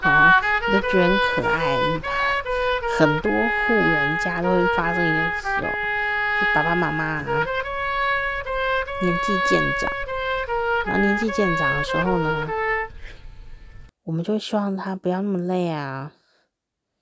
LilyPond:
\new Staff \with { instrumentName = "oboe" } { \time 4/4 \tempo 4 = 149 fis'4 gis'8 ais'8 b'4. ais'8 | b'4 cis''4 b'4 ais'4 | gis'2. ais'4 | gis'4. g'8 gis'2~ |
gis'2 ais'8 c''8 cis''4~ | cis''4 c''4 cis''2~ | cis''4 c''4 ais'4 gis'4 | cis''4. c''8 ais'4 a'4 | }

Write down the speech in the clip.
哦，我都觉得很可爱。很多户人家都会发生一件事哦，就爸爸妈妈，年纪渐长，然后年纪渐长的时候呢，我们就希望他不要那么累啊。